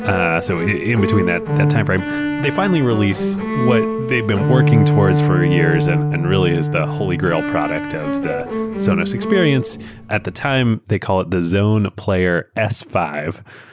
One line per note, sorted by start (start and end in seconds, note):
0.00 0.47 B3
0.47 0.95 G#3
0.99 1.46 A3
1.46 1.95 D3
1.98 2.89 D4
2.89 3.13 F#3
3.15 3.39 G3
3.39 4.36 A3
4.37 7.28 D3
7.29 8.01 D4
8.01 8.22 C#4
8.22 8.46 B3
8.49 8.73 A3
8.73 9.21 G3
9.21 9.69 A3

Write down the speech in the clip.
Uh, so in between that that time frame, they finally release what they've been working towards for years, and and really is the holy grail product of the Sonos experience. At the time, they call it the Zone Player S5